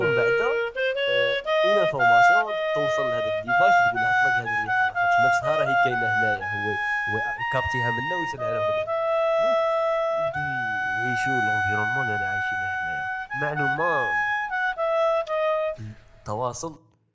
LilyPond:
\new Staff \with { instrumentName = "clarinet" } { \time 4/4 \tempo 4 = 122 ais'4. c''8 cis''4 dis''4 | f''4 dis''2 f''4 | fis''4 gis''8 fis''8 f''4 dis''8 f''8 | fis''4 gis''2 ais''4~ |
ais''4 dis''4 e''2~ | e''4 fis''2.~ | fis''2. gis''8 fis''8 | gis''4. fis''8 e''4 dis''4 | }